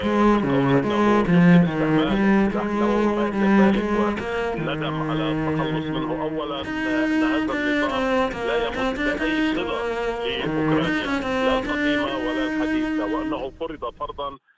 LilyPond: \new Staff \with { instrumentName = "cello" } { \time 4/4 \tempo 4 = 144 gis4 cis4 gis4 f4 | dis4 g4 gis2 | g4 gis4 ais4 dis4~ | dis1 |
dis'2 d'4 c'4 | ais4 c'8 d'8 dis'4 ais4~ | ais4 dis4 dis'8 cis'8 c'4 | d'4 dis'2. | }